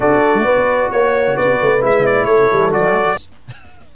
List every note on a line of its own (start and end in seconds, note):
0.00 0.43 D4
0.00 1.79 F#4
0.00 0.44 A4
0.00 0.91 D5
0.43 0.89 B3
0.43 0.89 B4
0.91 1.37 A#3
0.91 1.36 C#5
1.36 1.61 B3
1.36 2.25 B4
1.36 1.82 D5
1.61 1.82 A3
1.81 2.26 G#3
1.81 2.70 E4
1.81 2.06 E5
2.06 2.25 D5
2.25 2.49 A3
2.25 3.16 A4
2.25 2.70 C#5
2.52 2.74 G3
2.70 3.17 F#3
2.70 3.16 F#4
2.70 3.17 D5